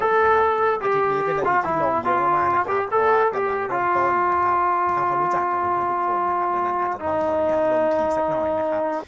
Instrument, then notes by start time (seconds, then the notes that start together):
trombone
0.00 A4
0.81 G4
1.44 F4
1.63 E4
2.04 F4
2.67 G4
2.91 A4
3.32 G4
3.70 F4
6.99 D#4